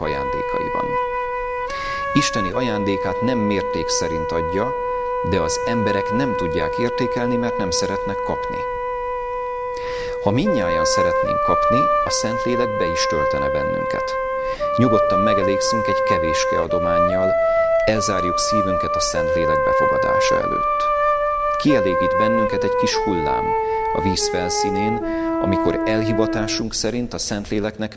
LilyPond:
\new Staff \with { instrumentName = "flute" } { \time 4/4 \tempo 4 = 72 b'2 cis''4 b'4~ | b'1~ | b'1~ | b'8 c''4 d''4 c''4.~ |
c''4. d''4 c''4. | d''8 e''4 d''4. c''4~ | c''8 d''4. c''4 b'8 a'8~ | a'4 gis'4 e'2 | }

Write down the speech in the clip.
ajándékaiban. Isteni ajándékát nem mérték szerint adja, de az emberek nem tudják értékelni, mert nem szeretnek kapni. Ha minnyáján szeretnénk kapni, a Szentlélek be is töltene bennünket. Nyugodtan megelégszünk egy kevéske adományjal, elzárjuk szívünket a Szentlélek befogadása előtt. Kielégít bennünket egy kis hullám a víz felszínén, amikor elhivatásunk szerint a Szentléleknek